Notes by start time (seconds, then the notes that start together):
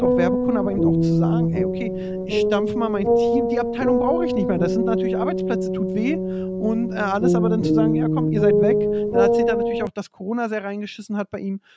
0.00 B3
0.77 E3
1.54 F#3
2.29 G#3
3.04 A#3
3.82 B3
4.57 F#3
7.20 F3
7.61 D#3
8.35 G#3
9.12 A#3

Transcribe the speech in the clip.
auch Werbekunden, aber eben auch zu sagen, ey, okay, ich stampfe mal mein Team, die Abteilung brauche ich nicht mehr. Das sind natürlich Arbeitsplätze, tut weh und äh, alles, aber dann zu sagen, ja komm, ihr seid weg. Dann erzählt er natürlich auch, dass Corona sehr reingeschissen hat bei ihm.